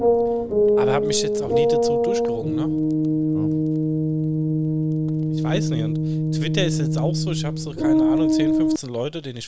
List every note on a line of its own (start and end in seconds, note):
0.00 0.48 A#3
0.50 1.46 G#3
1.50 2.41 A#3
2.41 7.73 D#3
7.79 8.76 D#4